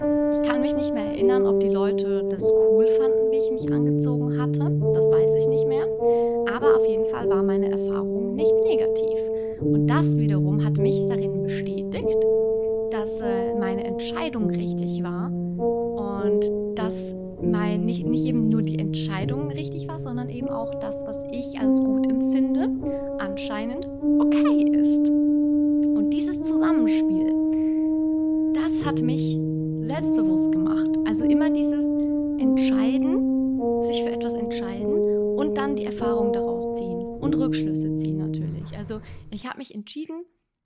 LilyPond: \new Staff \with { instrumentName = "tuba" } { \time 4/4 \tempo 4 = 50 d'4 g4 a4 d4 | a4 ais8 a8 g4 a4 | d4 g4 a4 ais4 | f4 ais8 gis8 fis8 f8 dis4 |
cis4 cis'4 c'4 cis'4 | d'2 dis'2 | dis4 dis'4 d'4 c'4 | ais4 gis4 ais4 dis4 | }